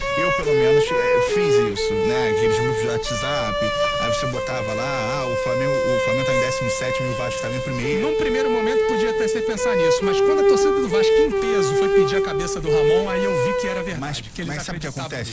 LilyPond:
\new Staff \with { instrumentName = "violin" } { \time 4/4 \tempo 4 = 138 cis''4 a'4 b'4 gis'4 | a'2. d''4~ | d''2 c''2~ | c''1~ |
c''2 a'2~ | a'2 b'4 g'4~ | g'4 a'4 g'2~ | g'4 a'4 b'2 | }